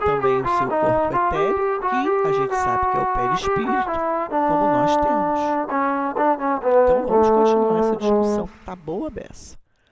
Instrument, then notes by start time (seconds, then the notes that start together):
trombone
0.00 G#4
0.20 G4
0.44 F4
0.70 D#4
1.13 F4
1.34 G4
1.82 F#4
2.04 G4
2.50 F#4
3.42 G4
3.66 F#4
3.86 E4
4.30 D4
5.70 C#4
6.17 D4
6.38 C#4
6.62 B3
7.07 A3
7.99 G#3